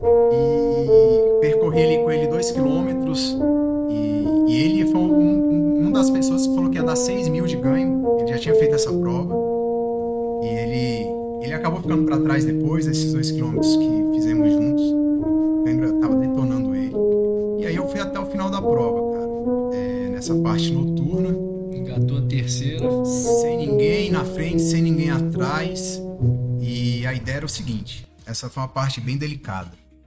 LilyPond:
\new Staff \with { instrumentName = "tuba" } { \time 4/4 \tempo 4 = 71 ais4 a4 ais4 c'4 | d'4 dis'4 d'4 c'4 | b4 c'8 ais8 a8 f8 ais4~ | ais2 dis2 |
dis'4 d'4 dis'4 c'4 | gis4 cis'4 ais4 b4 | e4 fis4 b,4 b8 ais8 | gis8 fis8 e4 fis4 b,4 | }